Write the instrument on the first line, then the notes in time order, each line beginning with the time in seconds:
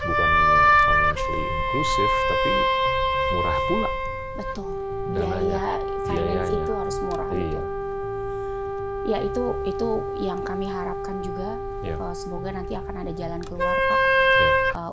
oboe
0.00 D5
1.15 C5
4.55 G4
13.59 C5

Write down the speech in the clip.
bukan hanya financially inclusive, tapi murah pula. Betul. Biaya finance biayanya. itu harus murah Iya. betul. Ya itu itu yang kami harapkan juga. Iya. Eh, semoga nanti akan ada jalan keluar Pak Ya, eh,